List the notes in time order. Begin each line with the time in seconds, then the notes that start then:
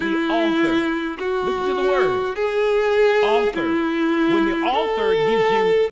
0.00 E4
1.18 F#4
2.35 G#4
3.54 E4
4.73 A4